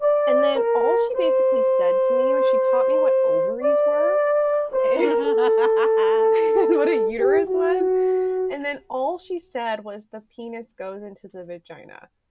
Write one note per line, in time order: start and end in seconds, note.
0.00 0.55 D5
0.55 1.10 A#4
1.14 3.60 C5
3.60 4.70 D5
4.72 4.99 C5
4.99 5.23 A#4
5.23 7.16 A4
7.18 7.46 G4
7.46 8.56 F#4